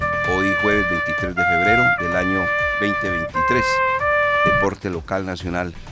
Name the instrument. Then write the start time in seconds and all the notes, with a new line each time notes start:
trumpet
0.00 D5
1.36 F5
1.97 D5
3.34 C5
3.99 D5